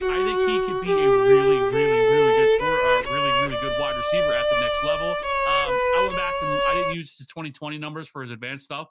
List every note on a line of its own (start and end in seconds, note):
0.00 0.85 F#4
0.85 1.72 G4
1.72 2.59 A4
2.59 3.02 B4
3.05 3.48 C#5
3.50 5.22 D5
5.22 5.66 C#5
5.66 6.09 B4
6.10 6.94 C#5